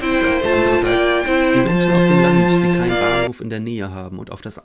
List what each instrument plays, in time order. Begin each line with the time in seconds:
0.00 cello C4, viola E4, violin C5 G5
0.21 cello A#3
0.40 cello A3, viola F4, violin A5
0.82 cello A#3, violin D5 G5
1.24 cello C4, viola E4, violin C5
1.64 cello F3, viola F4, violin A5
2.87 cello A#3, violin D5 F5